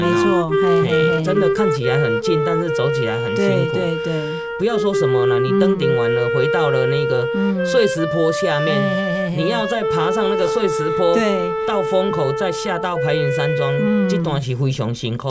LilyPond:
\new Staff \with { instrumentName = "clarinet" } { \time 4/4 \tempo 4 = 135 f'4 g'4 ais'8. gis'16 g'8 a'8 | ais'4 a'4 ais'2~ | ais'2~ ais'8 gis'8 g'4~ | g'4 ais'2.~ |
ais'4 c''4 d''2~ | d''4 cis''4 a'2~ | a'1~ | a'4 b'2. | }